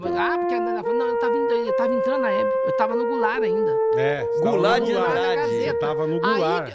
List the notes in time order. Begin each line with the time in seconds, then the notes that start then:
0.03 F4
0.82 A#4
1.66 C5
2.90 A#4
3.34 A4
4.18 A#4